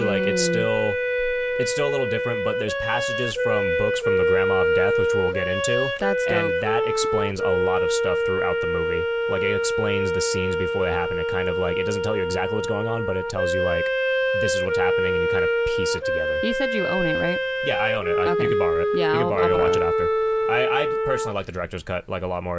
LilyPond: \new Staff \with { instrumentName = "clarinet" } { \time 4/4 \tempo 4 = 90 b'1 | cis''4 b'4 ais'2 | cis''4 b'4 a'4 ais'4~ | ais'1~ |
ais'1 | c''2 ais'2 | c''2. gis'4~ | gis'4 a'2. | }